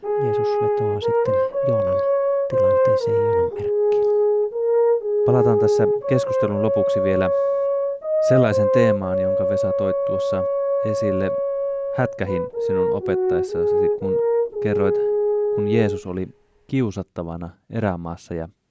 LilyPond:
\new Staff \with { instrumentName = "horn" } { \time 4/4 \tempo 4 = 120 gis'2 ais'8 c''8 cis''4~ | cis''4 c''4 ais'4 gis'4~ | gis'4 ais'4 gis'2 | cis''8 c''8 cis''2. |
dis''4 c''4 cis''2~ | cis''1~ | cis''8 b'8 ais'4 fis'4 gis'4 | ais'4 gis'2. | }